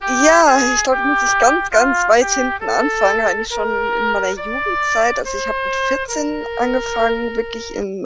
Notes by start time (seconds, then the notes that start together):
0.00 G4
0.45 G#4
0.91 G4
1.70 F4
2.20 G4
2.60 A4
3.50 A#4
4.36 D5
5.24 C5
6.08 A#4